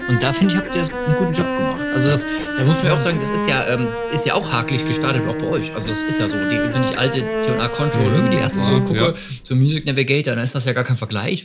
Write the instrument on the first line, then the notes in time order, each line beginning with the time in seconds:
cello
0.00 F4
0.23 E4
0.44 D4
0.67 C4
0.91 B3
1.33 C4
1.76 D4
2.20 D#4
2.44 D4
2.66 C4
2.86 A#3
3.12 G#3
3.55 A#3
4.42 D#3
5.87 D#4
6.29 D4
6.72 C4
6.96 A#3
7.19 A3
7.62 A#3
8.06 C4
8.51 G3